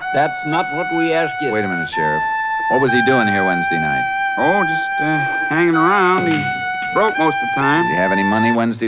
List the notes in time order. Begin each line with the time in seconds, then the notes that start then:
0.00 F#5
1.91 A5
2.86 G5
5.72 F#5
7.14 G5
7.61 A5